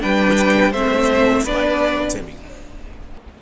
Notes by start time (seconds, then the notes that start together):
0.00 G3 D4 B4 G5
0.71 A3 C4 C5 E5
1.44 B3 D4 B4 D5